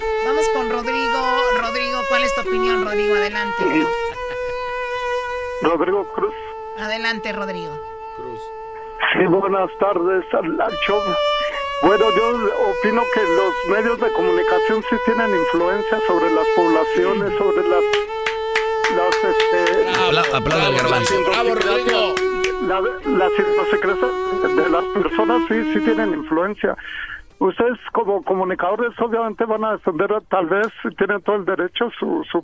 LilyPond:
\new Staff \with { instrumentName = "violin" } { \time 4/4 \tempo 4 = 73 a'4 ais'8 b'8 cis''4 fis'8 gis'8 | ais'4 b'2 a'4~ | a'1~ | a'4 d''4 cis''4 b'4~ |
b'4 a'4 b'4 a'4~ | a'4 gis'4 a'2~ | a'4 b'4 fis'2 | gis'4 fis'4. e'8 dis'4 | }